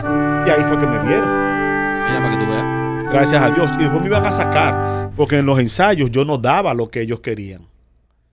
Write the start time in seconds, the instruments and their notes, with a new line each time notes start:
0.00 tuba D3, clarinet D4, oboe F#4, flute D5
1.03 tuba G3, oboe G4, flute B4
1.57 flute A4
2.06 tuba C3, clarinet E4
3.04 tuba D3, oboe F#4
3.11 clarinet D4
3.60 clarinet C4
4.09 tuba G2, clarinet B3, oboe D4, flute G4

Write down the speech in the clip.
Y ahí fue que me vieron. Mira, para que tú veas. Gracias a Dios. Y después me iban a sacar, porque en los ensayos yo no daba lo que ellos querían.